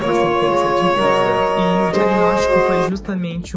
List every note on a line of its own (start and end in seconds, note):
0.00 0.49 A#3
0.00 0.96 F4
0.00 0.97 C#5
0.00 1.93 C#5
0.49 0.97 G#3
0.96 1.93 F#3
0.96 1.92 A#4
0.96 2.89 D#5
1.93 2.89 G#3
1.93 2.43 G#4
1.93 2.89 C5
2.45 2.89 F#4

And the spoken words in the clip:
uma sentença de vida. E o diagnóstico foi justamente